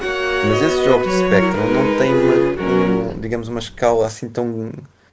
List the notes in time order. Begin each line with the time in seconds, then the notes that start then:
0.00 A#3 F#4 C#5 F#5
0.50 B3 D#5
0.79 B4
1.04 F#3 C#5
1.31 A#4
1.40 E4
1.54 G#3 D#4 B4
2.06 C#3 F4 G#4
2.55 F#3 C#4 F#4 A#4